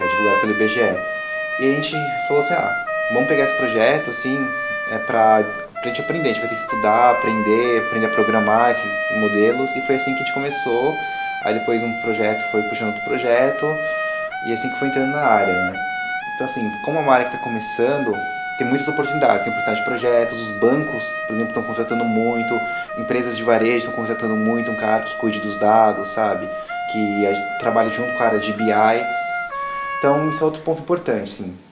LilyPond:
\new Staff \with { instrumentName = "trumpet" } { \time 4/4 \tempo 4 = 63 c''8 d''8 dis''4 f''4 dis''4 | d''2 e''4 c''4 | d''4 dis''4 f''4 g''4 | f''2 dis''4 fis''4 |
f''8 fis''8 gis''2 fis''4 | f''4 dis''2 f''4 | dis''1 | f''4 dis''4 f''4 cis''4 | }